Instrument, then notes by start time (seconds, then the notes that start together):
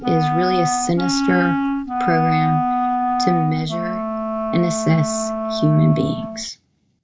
clarinet
0.00 B3
0.93 C#4
1.85 B3
3.67 A3